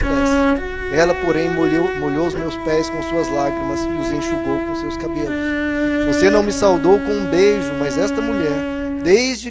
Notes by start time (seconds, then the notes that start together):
0.02 C#4
0.56 F#4
2.37 E4
5.26 D4
6.45 C#4